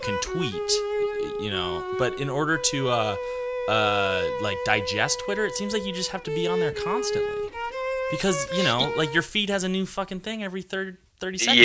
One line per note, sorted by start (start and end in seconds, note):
0.00 0.25 B4
0.26 0.51 F#4
0.51 1.50 G#4
1.50 2.50 F#4
2.50 6.24 B4
6.24 6.74 A4
6.74 7.49 G#4
7.52 7.71 A#4
7.71 8.21 C5
8.25 8.47 C#5
8.47 8.72 C5
8.76 9.26 A#4